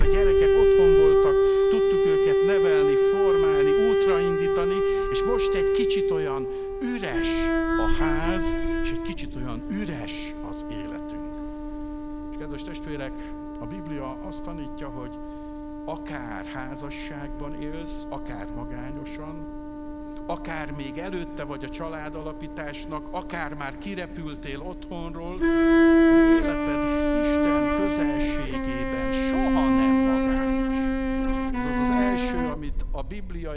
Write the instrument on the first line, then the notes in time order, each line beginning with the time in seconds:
viola
0.02 G4
7.11 E4
9.13 D4
25.41 E4
26.41 D4
28.51 C4
31.52 B3